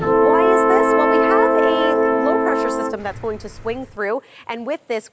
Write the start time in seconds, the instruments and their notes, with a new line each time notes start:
0.00 tuba A3, trombone C4, horn E4, trumpet A4